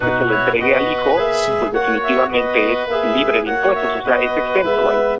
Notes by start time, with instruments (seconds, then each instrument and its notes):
0.00 tuba B2, trombone D#4, oboe F#4, clarinet B4
0.27 trombone E4, clarinet C#5
0.55 tuba B3, trombone F#4, oboe B4, clarinet D#5
1.16 tuba A#3, trombone G#4, clarinet E5
1.44 tuba G#3
1.72 tuba A#3, trombone F#4, oboe C#5, clarinet F#5
2.02 clarinet E5
2.30 tuba B3, oboe B4, clarinet D#5
2.85 tuba A#3, trombone G#4, clarinet E5
3.18 tuba G#3
3.44 tuba A#3, trombone F#4, oboe C#5, clarinet F#5
3.74 clarinet E5
4.03 tuba B3, oboe B4, clarinet D#5
4.63 tuba G#3, trombone B3, clarinet E5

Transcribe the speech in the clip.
que se le entregue al hijo pues definitivamente es libre de impuestos, o sea, es exento ahí.